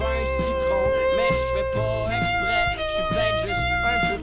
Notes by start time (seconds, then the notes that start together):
0.00 C5
2.10 F5
2.77 D#5
3.47 F5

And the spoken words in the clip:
un citron. Mais je fais pas exprès, je suis peut-être juste un peu